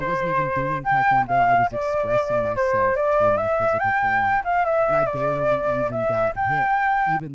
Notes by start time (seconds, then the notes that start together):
0.00 C5
0.83 G5
1.27 F5
1.72 D5
2.56 C5
2.96 D5
3.37 E5
3.79 G5
4.44 F5
4.65 E5
5.06 D5
5.91 E5
6.35 G5